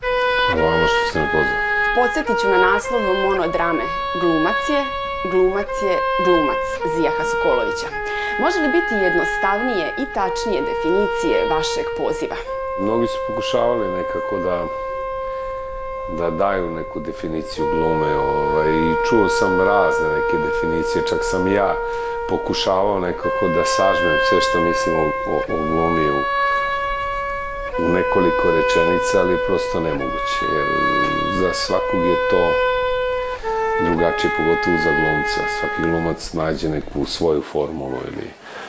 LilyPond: \new Staff \with { instrumentName = "oboe" } { \time 4/4 \tempo 4 = 53 b'8 ais'8 gis'4 ais'8 c''8 cis''4~ | cis''4 c''4 ais'4 gis'4~ | gis'4 ais'2 c''4~ | c''2.~ c''8 ais'8~ |
ais'1~ | ais'8 c''2 cis''4.~ | cis''8 b'2 cis''4. | b'4. a'8 gis'2 | }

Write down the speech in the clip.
Hvala vama što ste me pozvali. Podsjetit ću na naslov monodrame Glumac je, glumac je glumac Zijaha Sokolovića. Može li biti jednostavnije i tačnije definicije vašeg poziva? Mnogi su pokušavali nekako da da daju neku definiciju glume ovaj, i čuo sam razne neke definicije, čak sam ja pokušavao nekako da sažmem sve što mislim o, o, o glumi u, u nekoliko rečenica, ali je prosto nemoguće, jer za svakog je to drugačije, pogotovo za glumca. Svaki glumac nađe neku svoju formulu ili